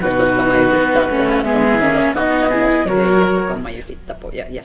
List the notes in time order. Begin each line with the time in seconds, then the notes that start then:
0.00 B2 D#4 F#4 B4
0.70 B3
1.09 A3 C#4
1.42 G#3 B3 G#4 E5
1.79 A#3 C#4
2.13 B3 D#4 F#4 D#5
2.49 E4 G#4
2.83 F#3 F#4 A#4 C#5